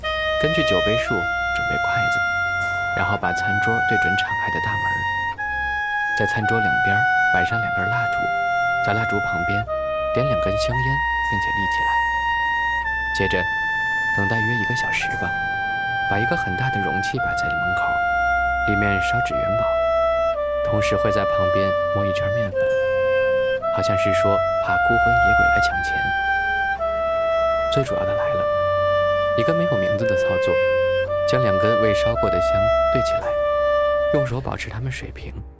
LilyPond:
\new Staff \with { instrumentName = "clarinet" } { \time 4/4 \tempo 4 = 56 dis''4 f''2 fis''4 | ais''4 gis''4 fis''4 f''4~ | f''4 dis''4 ais''2 | a''2 g''2 |
f''2 e''4 d''4~ | d''4 c''4 e''4 f''4 | g''4 e''4 d''2 | c''4 d''4 e''4 d''4 | }